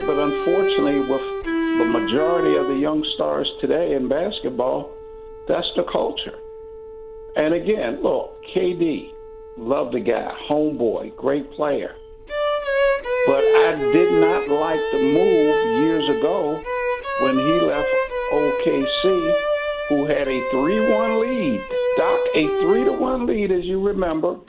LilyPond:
\new Staff \with { instrumentName = "violin" } { \time 4/4 \tempo 4 = 83 g'2 e'4 fis'4 | a'1~ | a'1~ | a'1~ |
a'4 d''8 cis''8 b'8 a'8 gis'4 | a'2. b'8 cis''8 | d''8 c''8 b'4 d''2 | c''2 b'4 g'4 | }